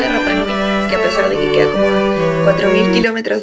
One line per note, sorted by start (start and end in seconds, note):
0.00 0.22 B3
0.00 0.46 D4
0.00 0.24 B4
0.00 0.44 G5
0.24 0.46 A3
0.24 0.88 D5
0.46 0.90 G3
0.46 0.89 B4
0.46 1.33 E5
0.88 1.31 A3
0.88 1.11 A4
0.88 1.31 C#5
1.12 1.33 G4
1.31 1.74 D3
1.31 1.73 F#4
1.31 1.75 A4
1.31 2.18 D5
1.73 2.16 G3
1.73 2.59 G4
1.73 2.60 B4
2.16 2.59 E3
2.16 3.04 C#5
2.59 3.04 F#3
2.59 2.80 F#4
2.59 3.04 A#4
2.86 3.04 E4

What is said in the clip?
de Rapanui que a pesar de que queda como a 4.000 kilómetros